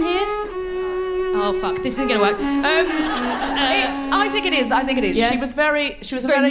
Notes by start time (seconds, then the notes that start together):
0.00 G#4
0.50 F#4
1.96 G#4
2.39 C#4
2.64 F#4
2.87 D#4
3.14 B3
3.40 C#4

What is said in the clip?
here? Oh fuck! This isn't gonna work. Um, It- I think it is. I think it is. Yeah? She was very. She was a very